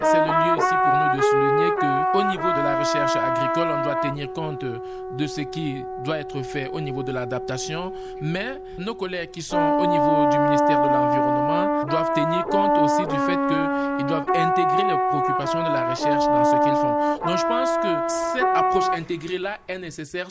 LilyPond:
\new Staff \with { instrumentName = "trombone" } { \time 4/4 \tempo 4 = 101 dis'8 e'8 fis'4 gis'4 fis'4 | e'2. fis'4~ | fis'1~ | fis'1 |
d'1 | e'4 d'4 cis'2 | fis'2 e'4 d'4~ | d'4 e'2 fis'4 | }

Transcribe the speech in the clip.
C'est le lieu ici pour nous de souligner que au niveau de la recherche agricole, on doit tenir compte de ce qui doit être fait au niveau de l'adaptation, mais nos collègues qui sont au niveau du ministère de l'Environnement doivent tenir compte aussi du fait qu'ils doivent intégrer les préoccupations de la recherche dans ce qu'ils font. Donc je pense que cette approche intégrée-là est nécessaire